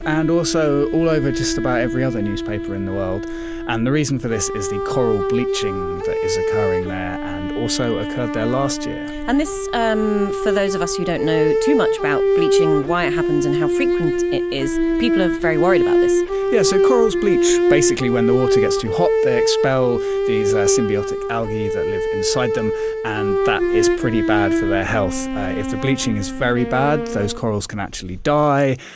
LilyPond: \new Staff \with { instrumentName = "viola" } { \time 4/4 \tempo 4 = 70 e'1~ | e'4 g'2 a'4 | d'2. g'4~ | g'4 a'4 g'4 f'4~ |
f'4 e'4 f'4 g'4 | f'4 g'4 a'4 g'4~ | g'4 a'2 g'8 f'8 | e'4 c'2 ais4 | }